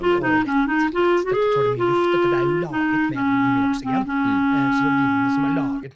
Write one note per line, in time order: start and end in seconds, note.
0.01 0.21 F4
0.21 0.44 D#4
0.45 0.66 C#4
0.66 0.89 D#4
0.92 1.24 F4
1.24 1.32 F#4
1.32 1.77 G#4
1.77 2.66 F4
2.69 3.12 D#4
3.12 3.79 C#4
3.82 4.04 C4
4.05 5.83 C#4